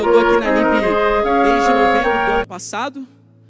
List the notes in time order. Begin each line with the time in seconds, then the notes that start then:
0.00 A#3 F4 A#4 C#5
0.41 C4 D#4 G#4 D#5
0.62 A#4
0.79 G#3 G#4 C5
1.23 C#4 C#5 F5
1.63 C4
2.03 A#3 A#4 G5